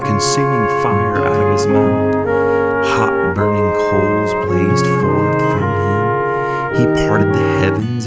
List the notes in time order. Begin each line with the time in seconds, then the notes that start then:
0.00 C#3 F4 G#4 C#5
1.14 C#4 G#4
1.68 C4 D#4
2.23 A#3 C#4 A#4
2.80 G4
3.36 G#3 D#4 G#4 C5
3.94 F#3
4.47 F3 C#4 C#5
5.01 D#3 D#4 C5
5.59 C#3 F4 A#4
6.68 D#3 D#4 G4
7.28 C#4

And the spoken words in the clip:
consuming fire out of his mouth. Hot burning coals blazed forth from him. He parted the heavens